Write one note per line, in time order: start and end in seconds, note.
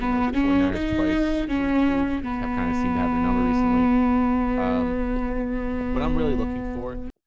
0.00 0.33 B3
0.33 0.71 C#4
0.73 1.48 D#4
1.48 2.23 C#4
2.23 7.10 B3